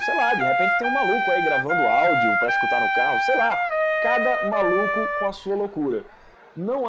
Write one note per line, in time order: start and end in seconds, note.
0.00 0.40 G#5
0.40 0.81 F5
0.82 1.65 G5
1.68 2.48 F5
2.48 3.50 G5
3.50 3.70 F5
3.70 4.51 D#5
4.51 5.33 D5